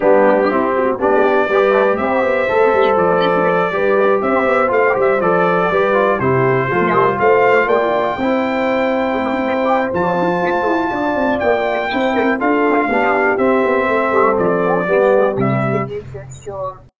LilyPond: <<
  \new Staff \with { instrumentName = "trumpet" } { \time 4/4 \tempo 4 = 121 g'2 d''2 | e''2 d''2~ | d''8 e''4 f''8 e''8 d''4.~ | d''8 c''2 f''4 g''8~ |
g''1 | a''2. g''4~ | g''4 f''2 e''4~ | e''4 d''2 e''4 | }
  \new Staff \with { instrumentName = "horn" } { \time 4/4 d'4 e'8 fis'8 g'4 b'4 | c''2.~ c''8 b'8~ | b'8 c''2. b'8~ | b'8 g'4 a'8 ais'8 c''4 d''8~ |
d''8 c''2.~ c''8~ | c''2 d''2 | c''8 ais'8 a'4 g'2 | a'2 g'2 | }
  \new Staff \with { instrumentName = "trombone" } { \time 4/4 b4 c'4 d'4 g'4~ | g'4 a'2~ a'8 g'8~ | g'4. f'8 g'8 a'4 g'8 | f'8 e'4 f'2~ f'8~ |
f'8 e'2.~ e'8 | f'1 | e'4 f'4 d'4 c'4~ | c'2 b4 g4 | }
  \new Staff \with { instrumentName = "tuba" } { \time 4/4 g4 c'4 b4 g4 | c'8 b8 a8 g8 f4. g8~ | g8 c'8 b8 a8 g8 f4 g8~ | g8 c4 f8 g8 a4 ais8~ |
ais8 c'2.~ c'8 | f4 f'8 e'8 d'8 c'8 ais4 | c'4 d'4 b4 c'8 b8 | a8 g8 f4 g4 c4 | }
>>